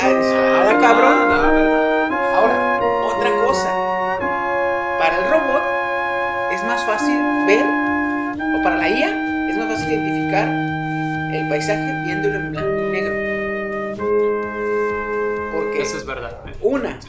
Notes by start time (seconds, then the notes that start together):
0.00 C4 G4 C5 D#5
0.68 D4 F4 A#4 F5
1.40 D#4 G5
2.09 C#4 F4 C#5 G#5
2.43 B3
2.79 A#3 A#5
3.16 G#3
3.49 F#3 F#4
4.19 C#4 F4 G#5
6.98 D4 A#4
8.37 D#4 G5
9.78 D#3
12.55 G3 D#5
13.96 G#3 G#4 C5